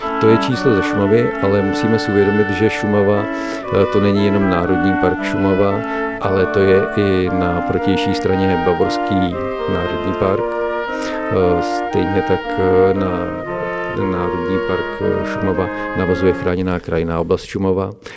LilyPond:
<<
  \new Staff \with { instrumentName = "flute" } { \time 4/4 \tempo 4 = 116 a'4 d''4 e''4 fis''4~ | fis''2 e''4 d''4 | e''4 fis''4 e''2 | d''2 f''2 |
g''4 f''4 dis''2 | d''4 dis''4 f''4 g''4 | f''4 dis''2 cis''4~ | cis''4 dis''4 c''4 cis''4 | }
  \new Staff \with { instrumentName = "oboe" } { \time 4/4 e'4 fis'4 a'2~ | a'2. b'4 | a'8 g'8 fis'4 b'4 a'4 | fis'2 f'4 ais'4~ |
ais'2 c''2 | ais'4. a'8 ais'2~ | ais'2 a'4 ais'4~ | ais'2 gis'2 | }
  \new Staff \with { instrumentName = "clarinet" } { \time 4/4 cis'4 d'4. cis'8 d'4~ | d'2 e'4 fis'4 | e'4 d'2 cis'4 | a2 ais8 c'8 d'4 |
dis'4 f'4 g'4 f'4~ | f'4 dis'4 f'4 dis'4 | d'4 dis'4 f'2~ | f'4 dis'2 cis'4 | }
  \new Staff \with { instrumentName = "bassoon" } { \time 4/4 a8 g8 fis8 d8 a4 d4~ | d4 d'4 cis'4 b4 | cis'4 d'4 g4 a4 | d2 d'4 ais4 |
dis'4 d'4 c'8 ais8 a4 | ais4 c'4 d'4 dis'4 | ais4 c'4 f4 ais4~ | ais8 gis8 g4 gis4 f4 | }
>>